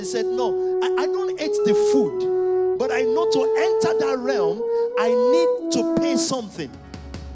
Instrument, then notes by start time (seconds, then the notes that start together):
horn
0.00 F#4
1.41 G#4
2.09 F#4
2.80 A4
4.20 G#4
4.56 A#4
4.90 B4
5.58 E4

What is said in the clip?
He said, No, I, I don't eat the food, but I know to enter that realm, I need to pay something.